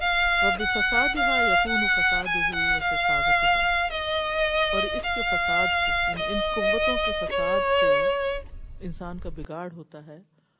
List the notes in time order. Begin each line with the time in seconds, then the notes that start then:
0.00 F5
0.59 F#5
1.15 F5
1.66 F#5
2.25 G#5
2.53 F#5
2.80 F5
3.90 D#5
5.03 F5
6.16 D#5
7.30 C#5